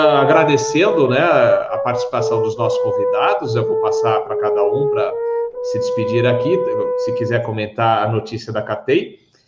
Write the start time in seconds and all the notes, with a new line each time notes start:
0.00 A4
0.83 B4
1.04 C#5
1.27 D5
1.67 C#5
1.90 B4
2.16 A4
2.56 B4
3.42 A4
4.25 G#4
5.08 A#4
5.53 B4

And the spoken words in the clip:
agradecendo né, a participação dos nossos convidados. Eu vou passar para cada um para se despedir aqui, se quiser comentar a notícia da Catei.